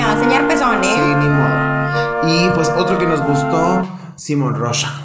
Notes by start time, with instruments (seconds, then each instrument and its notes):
0.00 bassoon A#3, clarinet D4, oboe F4, flute A#4
0.62 bassoon A3, clarinet C4, flute C5
0.95 clarinet A#3
1.27 clarinet C4, flute D#5
1.89 clarinet A#3, bassoon A#3, flute D5
2.86 flute D#5
3.18 bassoon A3, clarinet C4, flute F5